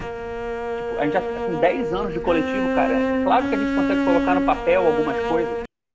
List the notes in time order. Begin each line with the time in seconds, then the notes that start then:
0.00 A#3
2.26 C4
3.40 C#4
4.52 A#3